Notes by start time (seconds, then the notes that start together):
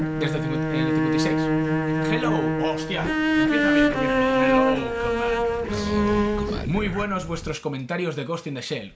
0.00 D#3
3.06 D#4
3.49 D4
3.94 C4
4.76 A#3
5.68 G#3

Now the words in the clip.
desde el, 50 en el 56. Hello, hostia, empieza bien porque dice Hello, Commander. Muy buenos vuestros comentarios de Ghost in the Shell.